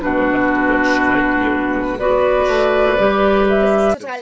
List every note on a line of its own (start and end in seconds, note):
0.00 1.98 B2
0.00 1.97 D4
0.00 1.98 F#4
0.00 1.97 B4
1.98 2.47 B3
1.98 2.98 F#4
1.98 3.94 B4
1.98 3.45 D5
2.47 2.96 A3
2.98 3.94 G3
2.98 3.94 G4
3.48 3.94 E5